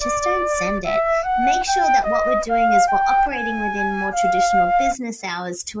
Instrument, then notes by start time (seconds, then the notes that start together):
flute
0.00 D5
0.83 E5
1.23 F#5
1.66 G5
2.03 D#5
2.48 F5
2.87 G5
3.30 G#5
4.12 F5